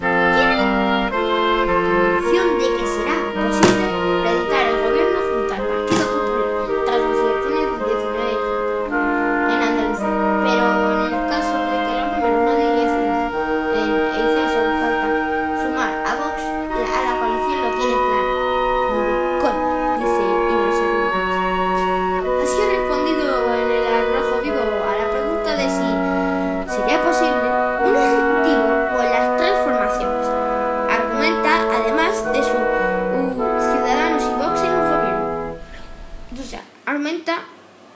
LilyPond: <<
  \new Staff \with { instrumentName = "flute" } { \time 4/4 \tempo 4 = 54 f''4 c''4 cis''4 dis''4~ | dis''4 c''4 ais'4 c''4 | ais'4 dis''4 f''2 | g''2. ais''4 |
b''8 ais''8 gis''2 ais''4 | dis''2 e''2 | dis''4 fis''8 e''8 dis''4 b'4 | cis''4 b'4 a'4 gis'4 | }
  \new Staff \with { instrumentName = "oboe" } { \time 4/4 a'8 ais'8 c''8 a'8 ais'2~ | ais'4 dis'2. | f'4 ais'4 c''4 ais'4~ | ais'2. dis''4~ |
dis''2 cis''2 | b'2. ais'4 | fis'2. e'4~ | e'4 fis'4 e'8 dis'8 e'4 | }
  \new Staff \with { instrumentName = "clarinet" } { \time 4/4 c'4 f'2 dis'8 f'8 | g'4 gis'4 g'4 gis'4 | d'4 dis'2 d'4 | dis'2. fis'4~ |
fis'4 f'8 dis'8 f'4 fis'4~ | fis'2 gis'4 cis'4 | b4 cis'4 b2 | a4. fis8 b2 | }
  \new Staff \with { instrumentName = "bassoon" } { \time 4/4 f8 g8 a8 f8 ais8 gis8 g8 f8 | dis4 gis4 dis4 gis4~ | gis4 g4 gis4 ais4 | dis2 dis'2 |
b2 ais4 fis4 | b4 ais4 gis4 fis4 | b4 ais4 b4 gis4 | a4 dis4 b,4 e4 | }
>>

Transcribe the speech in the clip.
tiene la convicción de que será posible reeditar el gobierno junto al Partido Popular tras las elecciones del 19 de junio en Andalucía. Pero en el caso de que los números no diesen en e hiciese falta sumar a Vox, a la coalición lo tiene claro. Ni de coña, dice Inés Arrimadas. Así ha respondido en el arrojo vivo a la pregunta de si sería posible un ejecutivo con las tres formaciones. Argumenta además de su Ciudadanos y Vox en el gobierno. O sea, argumenta